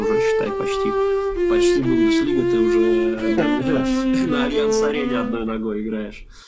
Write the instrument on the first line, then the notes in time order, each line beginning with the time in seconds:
viola
0.00 A4
0.45 G4
1.36 F4
1.84 E4
2.26 F4
3.20 E4
3.39 D4
3.60 C4
4.28 B3
4.51 A3
4.94 B3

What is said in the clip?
уже, считай, почти почти Бундеслига, ты уже на Альянс-арене одной ногой играешь.